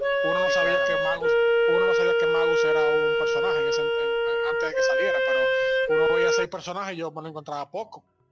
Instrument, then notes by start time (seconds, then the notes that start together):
clarinet
0.00 C#5
1.20 A#4
4.72 C5
5.87 A#4